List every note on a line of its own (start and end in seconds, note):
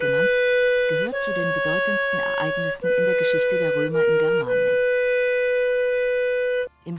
0.00 1.11 B4
1.11 2.78 C#5
2.81 3.90 B4
3.90 4.45 A#4
4.45 6.67 B4